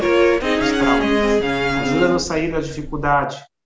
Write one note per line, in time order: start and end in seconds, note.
0.00 0.41 A#3
0.00 0.40 F4
0.00 0.41 A#4
0.00 0.40 C#5
0.41 0.59 C4
0.41 0.78 D#4
0.41 2.24 G#4
0.41 0.61 D#5
0.59 1.00 C#4
0.59 0.71 F5
0.72 1.19 C#4
0.72 0.82 F#5
0.82 1.00 F5
1.00 1.40 G#3
1.00 1.40 D#5
1.20 1.40 C4
1.40 2.20 C#3
1.40 1.82 C#4
1.40 2.22 F5
1.82 2.22 C4